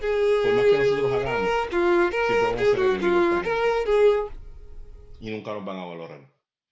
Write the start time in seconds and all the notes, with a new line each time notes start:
0.00 G#4
1.25 A#4
1.71 F4
2.11 A#4
2.57 G#4
2.77 F#4
3.01 F4
3.43 A#4
3.85 G#4